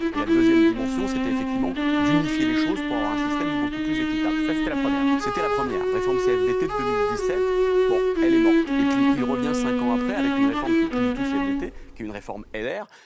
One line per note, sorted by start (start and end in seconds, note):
0.00 0.12 E4
0.14 0.26 D4
0.26 0.74 E4
0.74 1.73 C4
1.76 2.24 D4
2.24 2.73 D#4
2.75 3.71 D4
3.71 4.70 D#4
4.70 5.20 C#4
5.20 5.69 G#4
5.70 6.69 F#4
6.69 7.18 G#4
7.18 8.15 F#4
8.15 8.65 E4
8.66 9.16 C#4
9.16 10.14 B3
10.14 10.51 C#4
10.52 10.64 D4
10.65 10.90 E4
10.90 11.15 B3
11.15 11.65 C#4